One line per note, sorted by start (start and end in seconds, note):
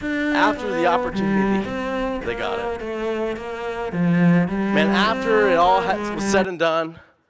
0.01 0.56 D4
0.56 1.12 B3
1.12 1.64 G3
1.64 2.20 C4
2.24 2.80 A#3
2.80 3.36 A3
3.36 3.92 A#3
3.92 4.48 F3
4.48 5.04 G3
5.06 5.61 C4
5.61 5.89 A#3
5.90 6.18 G#3
6.18 6.45 G3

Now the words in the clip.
After the opportunity, they got it. Man, after it all was said and done,